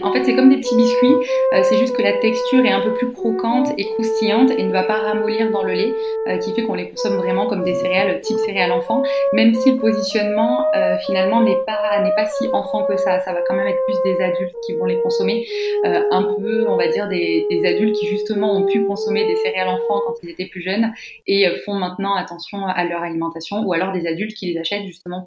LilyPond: \new Staff \with { instrumentName = "horn" } { \time 4/4 \tempo 4 = 95 fis'4 b'4 c''4 b'4~ | b'4 fis'8 d'8 a'2~ | a'2. b'4 | cis''4 a'8 b'8 cis''4 c''8 cis''8 |
dis''4. cis''8 c''8 dis''4 cis''16 c''16 | cis''4 c''2 ais'4~ | ais'8 gis'4. ais'4 gis'4~ | gis'4 g'4 a'4 ais'4 | }